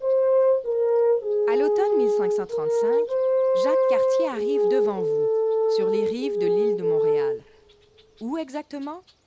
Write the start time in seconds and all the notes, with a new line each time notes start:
0.00 C5
0.64 A#4
1.21 G#4
2.49 A#4
3.08 C5
4.32 G#4
4.94 A4
6.18 G#4
6.80 A4